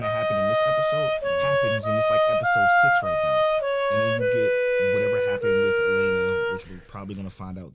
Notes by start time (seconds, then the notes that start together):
0.00 D#5
1.21 C#5
1.82 D#5
2.42 F5
3.01 D#5
3.61 C#5
4.19 B4
5.40 A#4